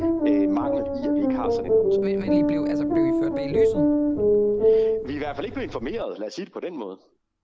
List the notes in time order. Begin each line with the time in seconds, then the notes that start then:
0.00 E4
0.19 D4
0.62 C#4
1.02 D4
1.21 C4
1.43 A#3
1.67 A3
1.83 G3
2.27 D4
2.90 E4
3.30 C#4
3.53 A3
3.74 D4
4.16 G#3
4.59 A3